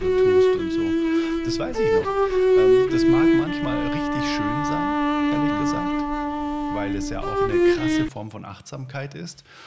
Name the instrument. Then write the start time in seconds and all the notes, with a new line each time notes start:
viola
0.01 F#4
0.58 E4
1.74 A4
2.03 G4
2.29 F#4
2.89 E4
3.46 D4
7.21 G4
7.50 F4
7.77 D#4